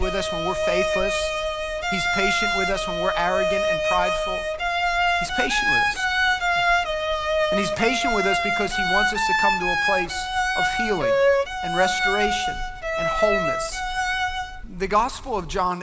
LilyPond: \new Staff \with { instrumentName = "violin" } { \time 4/4 \tempo 4 = 131 dis''1 | f''2 dis''2~ | dis''2 f''4. fis''8 | gis''4 fis''4 f''4 dis''4~ |
dis''4 f''2 fis''4 | a''4 gis''4 fis''2 | cis''4 fis''2. | e''2 fis''2 | }